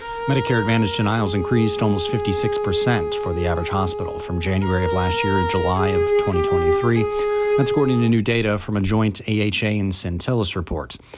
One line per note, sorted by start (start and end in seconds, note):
0.00 1.14 A#4
1.14 4.60 G#4
4.60 5.76 A#4
5.76 6.33 G#4
6.33 6.91 G4
6.94 8.10 G#4